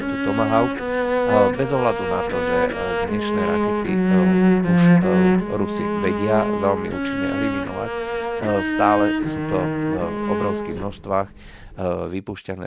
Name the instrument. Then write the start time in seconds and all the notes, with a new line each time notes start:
cello
0.00 C#4
0.78 B3
1.54 A#3
2.31 B3
2.71 A#3
3.07 G#3
3.87 F#3
4.63 F3
5.01 F#3
5.38 G#3
6.91 C#4
7.66 A#3
8.45 D#4
9.24 D#3
9.99 G#3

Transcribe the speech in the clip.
letu Tomahawk. Bez ohľadu na to, že eh, dnešné rakety eh, už Rusi vedia veľmi účinne eliminovať, stále sú to v obrovských množstvách vypúšťané